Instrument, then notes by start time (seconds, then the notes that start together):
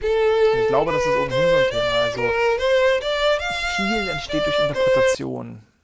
violin
0.01 A4
0.86 B4
1.30 C5
1.71 D5
2.16 A#4
2.58 C5
3.01 D5
3.39 F5
4.29 D5
4.74 C5